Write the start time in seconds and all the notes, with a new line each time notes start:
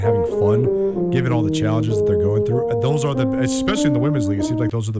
0.03 A#3
0.30 G#3
0.62 G3
0.95 F3
1.25 D#3
1.89 G#3
2.50 A#3
3.14 C4
3.74 D4
4.39 D#4